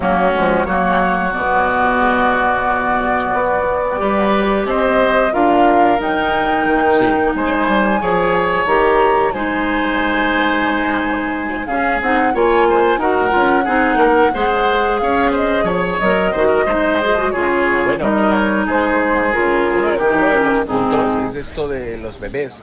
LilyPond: <<
  \new Staff \with { instrumentName = "flute" } { \time 4/4 \tempo 4 = 90 fis'4 cis''4 d''2~ | d''2. dis''4 | f''4 g''2 gis''4~ | gis''4 ais''4 gis''2~ |
gis''4. f''8 fis''8 gis''4 fis''8~ | fis''2~ fis''8 f''8 dis''8 cis''8 | dis''2 cis''4 dis''8 cis''8 | c''4 ais'2 gis'4 | }
  \new Staff \with { instrumentName = "oboe" } { \time 4/4 cis'4 fis'2.~ | fis'2 b'4 c''4 | ais'2. c''4 | cis''2 c''2~ |
c''4. gis'4 cis''8 c''8 ais'8~ | ais'8 gis'8 ais'8 c''4 cis''8 c''8 cis''8~ | cis''8 c''16 ais'16 c''4 gis'4 ais'4 | gis'2 g'4 dis'4 | }
  \new Staff \with { instrumentName = "clarinet" } { \time 4/4 ais8 gis8 ais4 b2~ | b2 g'2 | f'4 dis'2. | gis'4 g'4 dis'2~ |
dis'4. cis'8 dis'8 f'4 fis'8 | f'8 dis'4 gis'2~ gis'8 | ais'8 fis'8 dis'8 gis'16 fis'16 f'4 dis'4~ | dis'4 f'4 dis'8 cis'8 c'4 | }
  \new Staff \with { instrumentName = "bassoon" } { \time 4/4 fis8 f8 fis4 b,2~ | b,4 b4 g4 c'4 | d'4 dis'4 dis4 gis8 g8 | f4 dis4 gis2~ |
gis4. cis'8 c'8 ais4 dis'8 | cis'8 c'8 ais8 gis4 cis'4 f8 | fis8 dis8 gis4 cis4 g4 | gis4 cis4 dis4 gis,4 | }
>>